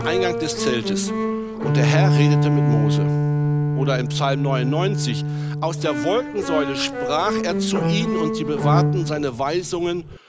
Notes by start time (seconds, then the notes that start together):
0.00 A#3
0.56 A3
0.82 G3
1.07 A3
1.63 D3
5.84 D4
6.41 C#4
6.92 B3
7.25 A3
7.48 G3
7.78 E3
8.04 A3
8.60 D3